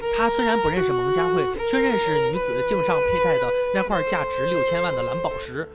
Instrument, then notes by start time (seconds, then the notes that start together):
violin
0.00 A#4
0.76 F#4
1.58 A#4
2.33 B4
3.91 C5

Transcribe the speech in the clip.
他虽然不认识蒙佳慧，却认识女子颈上佩戴的那块价值六千万的蓝宝石。